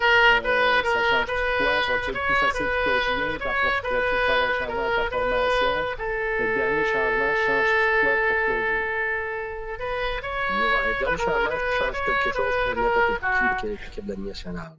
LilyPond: \new Staff \with { instrumentName = "oboe" } { \time 4/4 \tempo 4 = 141 ais'4 b'4 ais'4 b'4~ | b'4 cis''4 b'2 | cis''4 b'2 ais'4 | b'2 a'2~ |
a'1~ | a'2. b'4 | cis''2 b'16 ais'8. b'4 | cis''4 b'4 ais'4 fis'4 | }